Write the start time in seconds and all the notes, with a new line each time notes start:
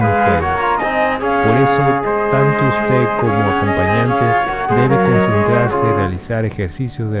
0.00 G#3 G#4 B4 F5
0.38 A#3 F#4 C#5 F#5
0.54 A#5
0.60 F4
0.77 C4 D#5 G#5
0.83 D#4
1.19 C#4 G#4 C#5 F5
1.62 C#3
2.02 G#3 C5 D#5
3.24 C#4 C#5 F5
3.44 F#5
3.65 D#5 G#5
3.87 C4
4.06 C#4 C#5 F5
4.25 F4
4.45 A#3 F#4 F#5
4.68 G#3 G#4 C5
4.88 F#3 A#4 C#5 F5
5.11 D#5
5.29 G#3 G#4
5.51 C5
5.64 F#4 G#4 C#5
5.71 C#3 F4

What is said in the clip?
un juego. Por eso, tanto usted como acompañante debe concentrarse y realizar ejercicios de